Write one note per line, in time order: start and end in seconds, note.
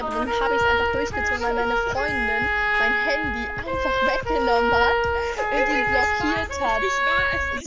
0.00 0.25 D#4
0.25 1.10 A#4
1.12 1.39 G#4
1.39 1.95 A#4
1.95 3.65 G#4
3.66 4.22 C5
4.25 5.36 A#4
5.36 6.49 G#4
6.49 7.61 C#5